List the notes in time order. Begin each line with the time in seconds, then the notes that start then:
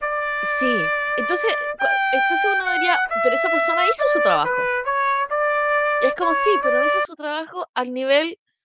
0.01 D5
1.78 G5
2.64 F#5
3.09 E5
3.98 D5
4.44 B4
4.84 C#5
5.29 D5
6.20 C#5
6.62 D5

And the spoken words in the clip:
sí. Entonces, entonces uno diría, pero esa persona hizo su trabajo. Y es como, sí, pero no hizo su trabajo al nivel,